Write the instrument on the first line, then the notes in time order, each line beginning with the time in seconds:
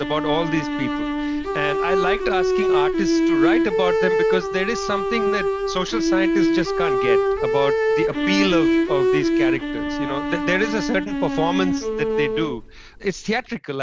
viola
0.00 D4
1.44 G4
2.20 F#4
2.93 E4
3.69 A4
4.40 G4
5.91 E4
6.64 G4
7.37 A4
8.14 D4
8.49 E4
8.86 F#4
9.21 E4
9.60 D4
11.07 C#4
11.80 A3